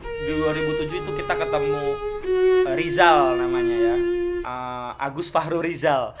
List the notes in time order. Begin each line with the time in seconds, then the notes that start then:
0.03 A#4
0.88 G#4
2.23 F#4
2.65 F4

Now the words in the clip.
di 2007 itu kita ketemu eh, Rizal namanya ya Eh, Agus Fahru Rizal.